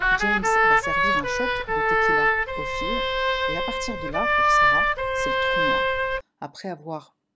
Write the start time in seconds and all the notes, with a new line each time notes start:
0.00 F#4
0.19 G#4
0.42 A4
0.82 C#5
1.23 B4
1.67 A4
2.46 C5
4.13 D5
4.97 C5